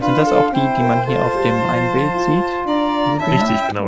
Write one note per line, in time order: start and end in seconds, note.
0.00 0.51 D4
0.00 0.54 F4
0.00 0.24 B4
0.00 0.53 F5
0.24 0.51 A4
0.51 0.78 C4
0.51 1.07 E4
0.51 2.66 C5
0.51 1.05 G5
0.79 1.05 A#3
1.05 1.32 A3
1.05 3.19 F4
1.05 2.64 A5
1.33 1.60 G3
1.64 2.14 F3
2.14 2.64 F4
2.64 3.17 D4
2.64 3.18 D5
2.64 3.19 A#5
3.18 3.72 C#4
3.18 3.72 E4
3.18 3.71 E5
3.18 3.46 A5
3.47 3.72 G5